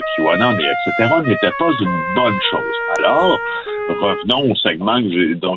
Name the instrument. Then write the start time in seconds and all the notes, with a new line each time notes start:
trumpet
0.00 D#5
0.61 F5
1.23 D#5
1.50 C#5
1.85 C5
2.43 A#4
3.66 G#4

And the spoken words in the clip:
QAnon et etc., n'était pas une bonne chose. Alors, revenons au segment dont,